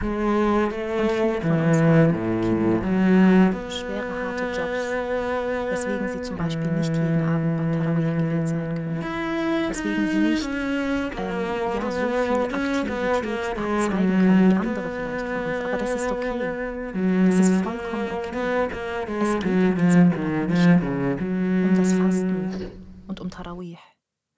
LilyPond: \new Staff \with { instrumentName = "cello" } { \time 4/4 \tempo 4 = 85 gis4 a4 e4 a,4 | fis4 b2.~ | b4 e2.~ | e8. e'4 dis'4 cis'4 ais16~ |
ais8. b4 cis'8 b8 ais8 gis8 fis16~ | fis8. b2.~ b16 | fis4 ais4 b8 ais8 gis8 fis8 | f8 dis8 f8 cis8 fis2 | }